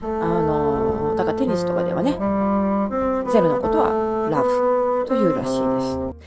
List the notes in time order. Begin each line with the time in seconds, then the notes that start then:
0.01 A3
1.46 F3
2.18 G3
2.89 C4
3.24 B3
3.61 A3
4.32 B3
5.08 C4
5.41 C3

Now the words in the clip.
あの、だからテニスとかではね、ゼロのことは love というらしいです。